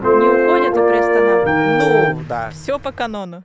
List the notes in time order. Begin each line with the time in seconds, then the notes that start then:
0.00 A3 C4 F4 C5
0.71 A#3 D5
1.43 D#3 A#4 G5
1.79 A4